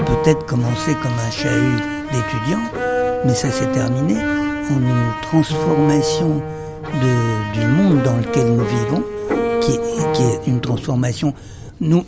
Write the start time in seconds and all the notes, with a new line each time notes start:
0.00 D#3
0.67 D#4
1.37 D4
2.05 D#4
2.76 B3
3.46 C4
4.14 D4
4.81 D#4
5.50 D#3
6.90 D#4
7.56 D4
7.94 C4
8.24 A#3
8.61 G#3
9.34 A#3
9.98 D#3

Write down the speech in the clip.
peut-être commencé comme un chahut d'étudiants, mais ça s'est terminé en une transformation de, du monde dans lequel nous vivons, qui, qui est une transformation. Nous,